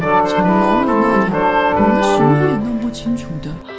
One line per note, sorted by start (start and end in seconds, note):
0.00 0.44 F#3
0.00 0.85 D4
0.00 0.43 A4
0.00 0.22 D5
0.24 0.43 C5
0.43 0.86 G#3
0.43 1.29 E4
0.43 0.86 B4
0.85 1.08 A3
0.85 1.28 C4
0.85 1.30 A4
1.10 1.29 G3
1.29 1.72 F#3
1.29 2.61 D4
1.29 1.95 A4
1.29 1.75 C5
1.74 2.17 G3
1.74 2.18 B4
1.96 2.37 G4
2.17 2.60 D3
2.17 2.62 A4
2.37 2.58 F#4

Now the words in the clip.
：“从劳尔那里，我们什么也弄不清楚的，